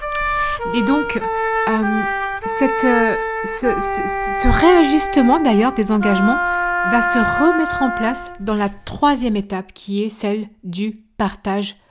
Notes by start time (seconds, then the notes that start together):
0.00 D5
0.59 A#4
1.20 A4
1.81 G4
2.41 A4
3.61 G4
5.99 F4